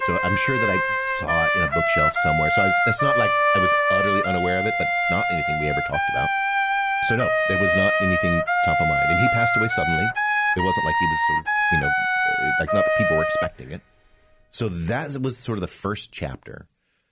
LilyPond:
\new Staff \with { instrumentName = "trumpet" } { \time 4/4 \tempo 4 = 142 c''2. d''4 | e''4 f''2 d''4~ | d''2 f''2~ | f''2 g''2~ |
g''4 dis''2. | f''2. fis''4 | gis''4 ais''2 gis''4 | fis''2 dis''2 | }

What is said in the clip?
So I'm sure that I saw it in a bookshelf somewhere. So it's, it's not like I was utterly unaware of it, but it's not anything we ever talked about. So no, there was not anything top of mind. And he passed away suddenly. It wasn't like he was sort of, you know, uh, like not that people were expecting it. So that was sort of the first chapter.